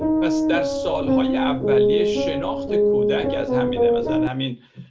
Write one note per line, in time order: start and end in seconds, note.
0.00 0.52 D#4
0.52 1.06 C#4
1.06 1.60 C4
1.62 2.14 G#3
2.14 2.68 C#4
2.68 3.22 G#3
3.23 3.48 C#4
3.48 3.75 B3
3.75 4.02 A#3
4.05 4.27 D#4